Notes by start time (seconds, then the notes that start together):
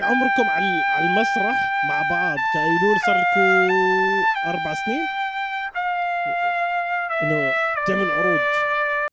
0.00 G5
2.36 A5
3.02 F5
3.68 A5
4.35 G5
5.74 F5
7.09 E5
7.75 D5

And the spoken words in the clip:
عمركم على على المسرح مع بعض كأيلول صار لكم أربع سنين؟ إنه بتعمل عروض